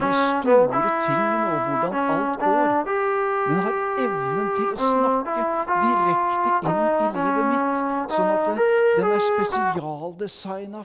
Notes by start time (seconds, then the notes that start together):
0.00 C#4
0.45 B3
0.72 E4
1.91 C#4
2.40 D4
2.86 G4
4.77 C4
5.25 E4
5.67 F4
6.67 D#4
7.13 C#4
8.09 D#4
8.56 A#4
9.02 G#4
9.51 F#4